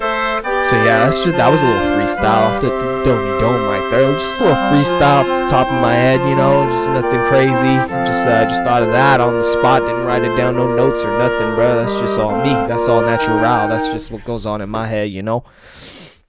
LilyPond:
<<
  \new Staff \with { instrumentName = "flute" } { \time 4/4 \tempo 4 = 137 e''4 g''4 e''4 a''4 | f''2 e''2~ | e''2 f''4 gis''4 | g''2 a''2 |
g''2 f''2 | c''4 d''2 c''4 | d''2. dis''4 | f''4 d''4 g''2 | }
  \new Staff \with { instrumentName = "oboe" } { \time 4/4 c''4 d''4. c''4.~ | c''4 b'4 c''2~ | c''1~ | c''1 |
d''4 c''8 g'8 a'2 | c''4 ais'2 c''4 | ais'1 | c''4 ais'2. | }
  \new Staff \with { instrumentName = "clarinet" } { \time 4/4 a'4 g'2 f'4~ | f'4 g'2.~ | g'2 c'4 f'4~ | f'4 e'4 f'2~ |
f'4 e'4 c'2 | f'1~ | f'2. g'4 | c'4 f'4 dis'2 | }
  \new Staff \with { instrumentName = "bassoon" } { \time 4/4 a4 b4 c'4 f4 | d'4 g4 c'2~ | c'2 gis8 g8 f4 | c'4 c4 f8 g8 a4 |
ais4 c'4 f2 | a4 ais2 a4 | ais2 a4 g4 | a4 ais4 dis2 | }
>>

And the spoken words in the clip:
So yeah, that's just that was a little freestyle off the, the domey dome right there. Just a little freestyle off the top of my head, you know, just nothing crazy. Just uh, just thought of that on the spot. Didn't write it down, no notes or nothing, bro. That's just all me. That's all natural. That's just what goes on in my head, you know